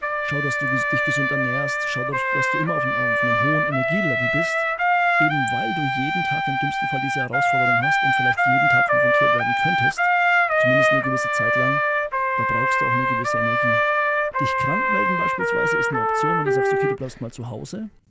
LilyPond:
\new Staff \with { instrumentName = "trumpet" } { \time 4/4 \tempo 4 = 113 d''1 | c''4 d''2 e''4~ | e''4 f''4 g''2~ | g''4.~ g''16 f''4 g''4 f''16~ |
f''8. d''4 g''4 f''4 dis''16~ | dis''8. d''2 c''4~ c''16~ | c''4 d''2 c''4~ | c''4 ais'4 a'4 g'4 | }